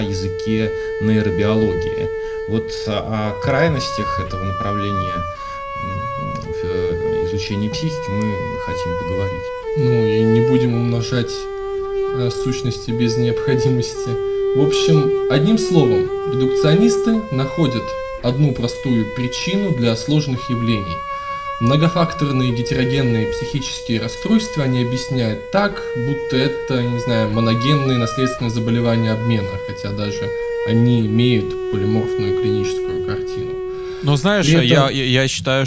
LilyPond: \new Staff \with { instrumentName = "viola" } { \time 4/4 \tempo 4 = 56 a'2. b'8 cis''8 | d''4 cis''4 a'4 b'4~ | b'4 a'4 g'2 | a'4 g'4. fis'8 g'4 |
c''4 b'2 cis''4~ | cis''4 ais'4 b'2 | ais'4 b'8 cis''8 dis''8 b'4. | ais'4 fis'2. | }